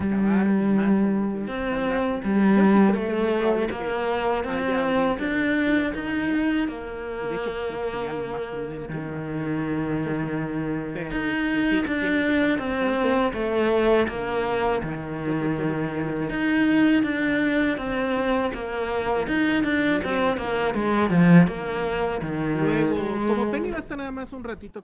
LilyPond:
\new Staff \with { instrumentName = "cello" } { \time 4/4 \tempo 4 = 81 g2 c'4 g4 | a4 ais4 c'4 d'4 | dis'4 ais2. | dis2. dis'4 |
d'4 c'4 a4 ais4 | dis2 dis'4 d'4 | c'4 ais4 dis'8 d'8 c'8 ais8 | gis8 f8 ais4 dis4 gis4 | }